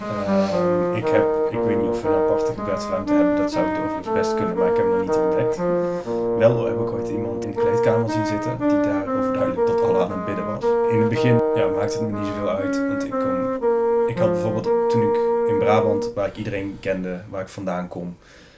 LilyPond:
\new Staff \with { instrumentName = "bassoon" } { \time 4/4 \tempo 4 = 119 gis8 g8 f4 dis4 ais,4 | dis4 gis4 d'4 dis'4 | a4 ais4 dis4 f4 | ais,2. ais4 |
dis'4 d'4 c'4 ais4 | gis4 ais4 dis2 | gis4 cis'4 c'4 ais4 | f4 ais2. | }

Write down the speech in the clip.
Ehm, ik, heb, ik weet niet of we een aparte gebedsruimte hebben. Dat zou ik overigens best kunnen, maar ik heb hem nog niet ontdekt. Wel heb ik ooit iemand in de kleedkamer zien zitten die daar overduidelijk tot Allah aan het bidden was. In het begin ja, maakte het me niet zoveel uit, want ik, kom, ik had bijvoorbeeld toen ik in Brabant, waar ik iedereen kende, waar ik vandaan kom,